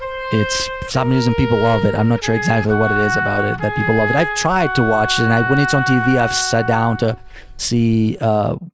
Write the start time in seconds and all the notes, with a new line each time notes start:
0.00 C5
0.94 A#4
2.22 G#4
2.69 F#4
3.59 G#4
4.50 F#4